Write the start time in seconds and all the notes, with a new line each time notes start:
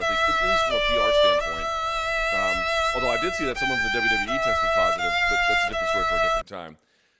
0.00 E5
0.69 D5
1.40 E5
3.55 G5
4.27 E5
4.98 F5
5.72 E5